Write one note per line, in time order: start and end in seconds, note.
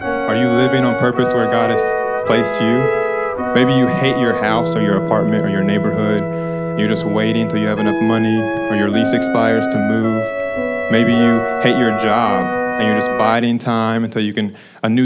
0.00 1.14 A#3
0.00 1.11 C#4
0.00 1.12 C#5
0.00 1.11 F#5
1.12 1.69 B3
1.12 2.23 F#4
1.12 8.35 B4
1.12 2.24 D#5
1.69 2.24 A3
2.24 2.78 G#3
2.24 3.35 G#4
2.24 3.35 E5
2.78 3.33 A3
3.36 4.44 B3
3.36 4.44 F#4
3.36 4.47 D#5
4.44 7.78 E3
4.44 11.11 G#4
4.44 7.76 E5
7.76 8.91 E4
7.76 8.87 G#5
8.35 8.90 C#5
8.90 9.98 C4
8.90 10.01 D#5
8.90 10.03 F#5
9.98 10.54 C#4
9.98 12.23 C#5
9.98 12.24 E5
10.55 11.11 B3
11.11 12.25 A#3
11.11 13.33 F#4
12.24 13.33 B3
12.24 13.33 B4
12.24 13.33 D#5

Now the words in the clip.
Are you living on purpose where God has placed you? Maybe you hate your house or your apartment or your neighborhood, and you're just waiting until you have enough money or your lease expires to move. Maybe you hate your job and you're just biding time until you can a new